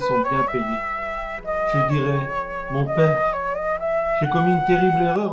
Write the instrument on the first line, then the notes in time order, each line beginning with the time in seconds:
flute
0.00 B4
0.24 C#5
0.47 E5
1.44 D#5
1.89 C#5
2.85 D#5
3.32 C#5
3.54 D#5
3.79 E5
4.23 F#5